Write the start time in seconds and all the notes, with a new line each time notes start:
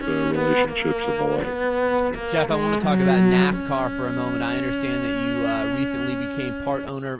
0.00 C#4
0.34 B3
0.68 A#3
1.43 B3
2.14 A#3
2.48 G#3
2.82 F#3
3.52 C#4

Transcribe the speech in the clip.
uh, relationships and the like. Jeff, I want to talk about NASCAR for a moment. I understand that you uh, recently became part owner